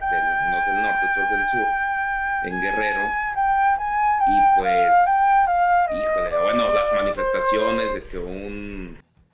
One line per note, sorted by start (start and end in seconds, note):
0.00 2.49 G5
2.49 3.34 G#5
3.35 3.77 G5
3.77 4.19 G#5
4.19 4.62 G5
4.63 5.06 F5
5.06 5.47 G5
5.47 5.87 F5
5.87 6.29 D#5
6.30 7.14 D5
7.16 8.01 C5